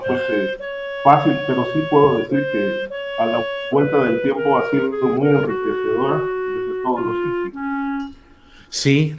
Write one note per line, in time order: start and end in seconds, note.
0.00 0.58 C5
0.58 2.30 C#5
2.30 2.88 C5
2.89 3.75 C#5
3.75 4.33 B4
4.35 4.89 A#4
4.89 5.18 G#4
5.20 5.47 A#4
5.47 6.91 F#4
6.93 7.50 F4
7.51 8.08 C#4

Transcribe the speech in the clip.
fuente fácil, pero sí puedo decir que a la vuelta del tiempo ha sido muy enriquecedora desde todos los sentidos. Sí,